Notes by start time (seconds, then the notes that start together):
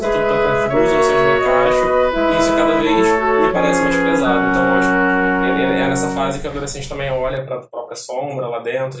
0.00 G#3 G#4 B4 E5
0.69 A#3 F#4 C#5
1.39 B3 D#5
1.76 B4
2.11 G#3 E4 E5
2.84 A3 A4 C#5
3.17 F#4
3.52 F3 C#4 G#4
3.90 B4
4.23 F#3 F#4 A#4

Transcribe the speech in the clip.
Tá tudo tão confuso, não sei onde me encaixo. E isso cada vez me parece mais pesado. Então, acho é é nessa fase que o adolescente também olha para a própria sombra lá dentro